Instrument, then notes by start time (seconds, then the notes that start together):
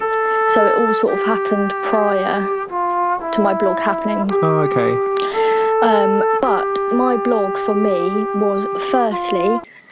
trombone
0.00 A4
1.07 G4
2.68 F4
3.19 E4
4.29 G4
5.33 A4
6.44 G4
9.10 F4